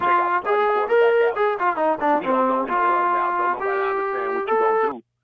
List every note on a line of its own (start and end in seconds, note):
0.00 0.43 F4
0.45 0.88 G#4
0.88 1.33 A#4
1.35 1.58 G#4
1.59 1.76 F4
1.76 1.98 D#4
2.00 2.22 D4
2.23 2.68 C4
2.68 3.57 F4
3.60 4.47 G4
4.47 4.92 A4